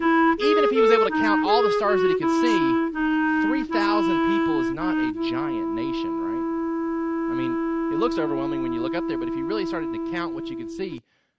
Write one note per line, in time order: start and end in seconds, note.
0.00 0.37 E4
0.37 0.73 G#4
0.73 1.09 A4
1.09 1.45 D#4
1.45 1.82 G#4
1.84 2.19 F#4
2.19 2.91 E4
2.91 3.64 D#4
3.69 4.76 E4
4.76 5.11 D#4
5.11 10.97 E4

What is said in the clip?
Even if he was able to count all the stars that he could see, 3,000 people is not a giant nation, right? I mean, it looks overwhelming when you look up there, but if you really started to count what you could see,